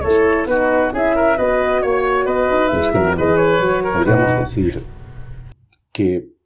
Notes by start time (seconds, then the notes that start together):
0.00 A3 E4 A4 C#5
0.46 B3 D#4 F#4 B4
0.92 C#4 E4 G#4 E5
1.15 A#4
1.36 B3 F#4 B4 D#5
1.81 A#3 C#5
2.25 B3 B4 D#5
2.50 D#4
2.68 G#3 E5
2.74 E4
2.91 F#3 F#4 A#4
3.16 E3 G#4 B4 D#5
3.36 C#5
3.59 F#3 F#4
3.83 A#4
3.95 E4
4.03 B2 D#4 F#4 B4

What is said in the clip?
nosotros. De este modo, podríamos decir que